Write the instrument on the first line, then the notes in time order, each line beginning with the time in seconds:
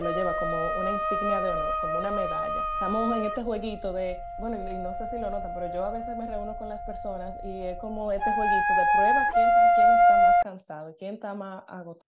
flute
0.00 D#5
3.38 F5
8.18 G#5
9.32 F5